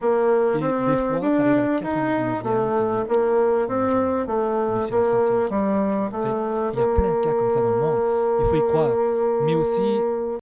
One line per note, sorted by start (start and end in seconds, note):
0.01 0.60 A#3
0.60 1.21 C4
1.21 1.82 D4
1.83 2.43 D#4
2.43 3.04 A3
3.08 3.68 A#3
3.68 4.27 C4
4.27 4.88 A3
4.90 5.49 A#3
5.49 6.11 G3
6.11 6.73 A3
6.75 10.39 A#3